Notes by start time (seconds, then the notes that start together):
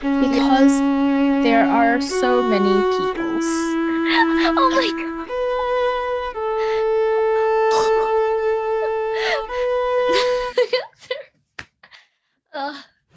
0.02 C#4
2.10 F#4
3.16 E4
5.28 B4
6.33 A4
9.48 B4